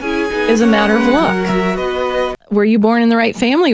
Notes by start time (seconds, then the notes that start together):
0.00 C#4 E4 G#4 G#5
0.29 B3 D#4
0.59 A#3 C#4 C#5 F#5
0.88 G#3 B4
1.19 F#3 F#4 A#4
1.47 E5
1.75 B3 B4 D#5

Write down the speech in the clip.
is a matter of luck. Were you born in the right family?